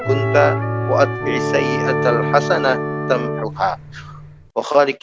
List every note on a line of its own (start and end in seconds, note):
0.00 1.20 A2
0.00 1.18 C#4
0.00 0.60 G4
0.00 0.58 E5
0.60 3.49 F#4
0.60 3.49 D5
1.18 3.51 D3
1.18 3.49 A3